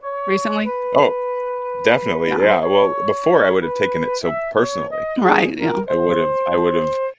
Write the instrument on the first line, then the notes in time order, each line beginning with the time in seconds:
saxophone
0.00 C#5
0.63 B4
2.44 C5
2.59 C#5
3.59 B4
4.21 E5
4.58 C#5
4.89 D#5
5.18 G#4
5.58 A#4
5.85 C5